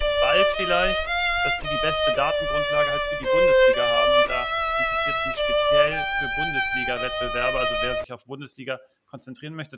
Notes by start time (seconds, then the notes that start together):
0.00 D5
0.53 D#5
1.06 F5
1.63 D#5
2.15 D5
3.23 C5
3.73 D5
4.29 E5
5.36 D5
5.90 G5
6.95 D#5